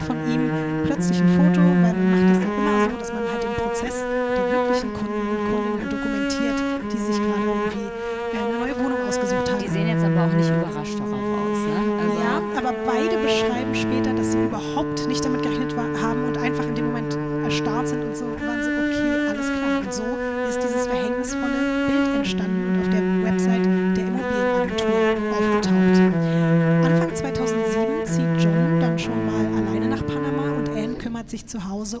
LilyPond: \new Staff \with { instrumentName = "cello" } { \time 4/4 \tempo 4 = 62 dis4 f4 fis8 gis8 ais4 | b4 gis4 cis'4 gis4 | ais4 b4 e4 gis4~ | gis4 a4 a,4 d4~ |
d2. d'4 | cis'8 b4. cis'4 fis4~ | fis4 b8 a8 gis8 fis8 e4 | a4 e4 a,4 d4 | }